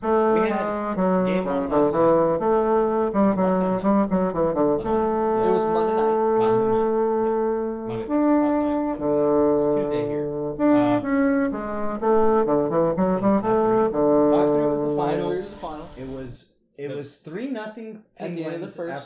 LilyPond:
\new Staff \with { instrumentName = "bassoon" } { \time 4/4 \tempo 4 = 125 a4 gis4 fis4 cis8 d8 | e4 a4. g8 fis4 | g8 fis8 e8 d8 a2~ | a1~ |
a8. d'2 d4~ d16~ | d2 d'4 cis'4 | gis4 a4 d8 e8 fis8 g8 | a4 d2. | }